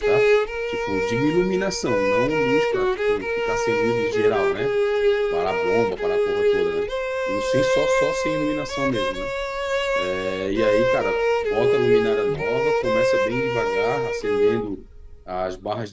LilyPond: \new Staff \with { instrumentName = "violin" } { \time 4/4 \tempo 4 = 131 gis'4 ais'2. | b'4 ais'4 fis'8 gis'8 ais'4~ | ais'4 gis'8 g'8 gis'2 | ais'4 gis'2 c''4~ |
c''2. cis''8 c''8 | cis''2. c''4 | ais'4 gis'2 ais'4 | c''4 ais'2 gis'4 | }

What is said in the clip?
tá? Tipo, digo iluminação, não luz para tipo, ficar sem luz no geral, né? parar a bomba, parar a porra toda, né? Digo, sem só, só sem iluminação mesmo, né? É, e aí, cara, bota a luminária nova, começa bem devagar, acendendo as barras